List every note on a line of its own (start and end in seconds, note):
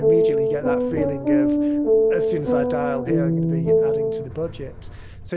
0.00 0.61 A3
0.63 0.93 B3
0.96 1.24 C#4
1.24 1.84 D4
1.84 2.45 A3
2.45 3.06 B3
3.06 3.65 E3
3.65 4.25 A3